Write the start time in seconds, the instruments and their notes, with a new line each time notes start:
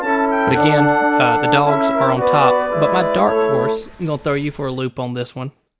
0.00 bassoon C#4, trombone E4, saxophone A4, clarinet A5
0.30 clarinet G5
0.53 bassoon D4, trombone D4, clarinet F#5
1.63 bassoon C#4, trombone E4, clarinet E5
1.92 saxophone A#4
2.16 bassoon B3, trombone F#4, saxophone B4, clarinet D5
2.71 bassoon G#3, trombone E4
3.23 bassoon A3, saxophone A4, clarinet C#5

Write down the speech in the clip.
But Yeah. again, uh, the dogs are on top. But my dark horse, I'm gonna throw you for a loop on this one.